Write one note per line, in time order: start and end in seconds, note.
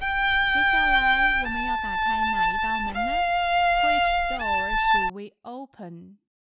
0.00 1.44 G5
1.44 2.91 A5
2.94 4.39 F5
4.39 5.10 A5